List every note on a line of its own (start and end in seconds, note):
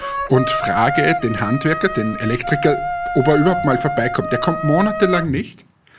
0.00 0.28 C#5
0.32 0.60 D#5
0.60 1.19 F5
1.19 2.39 D#5
2.42 4.18 F5
4.18 5.23 D#5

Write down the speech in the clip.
und frage den Handwerker, den Elektriker, ob er überhaupt mal vorbeikommt. Der kommt monatelang nicht,